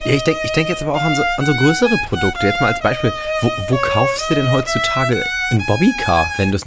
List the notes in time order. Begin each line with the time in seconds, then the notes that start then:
0.00 D#5
0.94 F5
1.39 F#5
1.83 G#5
2.12 F#5
2.34 F5
2.81 D#5
3.71 C#5
4.18 D#5
4.66 E5
5.12 F#5
5.58 G#5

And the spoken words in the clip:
ja, ich denke, ich denke jetzt aber auch an so, an so größere Produkte. Jetzt mal als Beispiel, wo, wo kaufst du denn heutzutage ein Bobbycar, wenn du es